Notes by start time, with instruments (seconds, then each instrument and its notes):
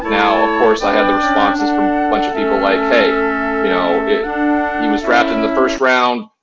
0.00 bassoon A3, clarinet E4, oboe C#5, flute A5
0.79 bassoon B3, clarinet D4, oboe D5, flute G5
1.21 bassoon C#4
1.56 bassoon D4, oboe A4, flute F#5
2.31 bassoon A3, clarinet C#4, flute E5
4.22 clarinet D4, bassoon D4, flute F#5
5.00 bassoon C#4, clarinet E4, flute E5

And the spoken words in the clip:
Now, of course, I had the responses from a bunch of people like, "Hey, you know, it, he was drafted in the first round